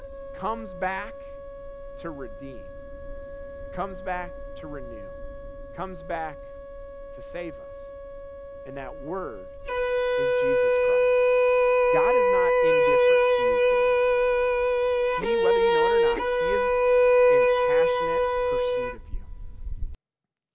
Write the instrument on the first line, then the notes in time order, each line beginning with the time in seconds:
violin
0.00 C#5
9.68 B4
15.23 A#4
16.18 B4